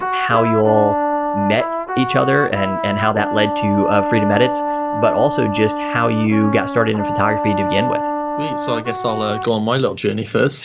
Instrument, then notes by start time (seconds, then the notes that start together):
trombone
0.00 F#4
0.33 E4
0.64 D4
1.57 E4
1.87 F#4
2.51 E4
3.16 D4
6.29 C#4
6.97 D4
8.84 F#4